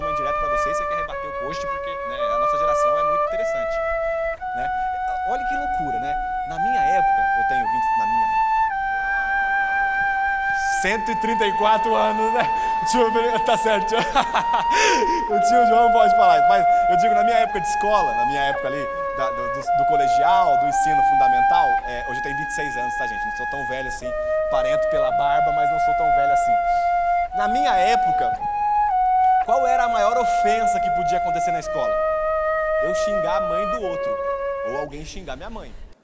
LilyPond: \new Staff \with { instrumentName = "flute" } { \time 4/4 \tempo 4 = 55 d''4 cis''4 d''4 e''4 | fis''2 g''4 a''4 | g''2 a''2~ | a''4 ais''4 f''2 |
gis''4 cis''4 f''4 g''4 | gis''2 dis''4 f''4~ | f''4 fis''4 gis''8 fis''8 f''4~ | f''4 dis''2 cis''4 | }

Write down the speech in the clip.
uma indireta para você e você quer rebater o post, porque né, a nossa geração é muito interessante. Né? Olha que loucura, né? Na minha época, eu tenho 20, na minha época, 134 anos, né? Tio, tá certo. o tio João pode falar isso, mas eu digo, na minha época de escola, na minha época ali, da, do, do, colegial, do ensino fundamental, é, hoje eu tenho 26 anos, tá, gente? Não sou tão velho assim, parento pela barba, mas não sou tão velho assim. Na minha época, qual era a maior ofensa que podia acontecer na escola? Eu xingar a mãe do outro, ou alguém xingar minha mãe.